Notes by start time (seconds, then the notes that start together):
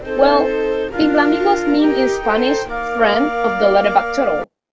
0.00 C4 D#4 A4 C5
0.91 D4 F4 A#4 F5
1.78 D#4 G4 G5
2.22 A4 C5
2.65 A#3 A#4 D5 F5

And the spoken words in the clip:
Well, Tinglamigos mean in Spanish friend of the leatherback turtle,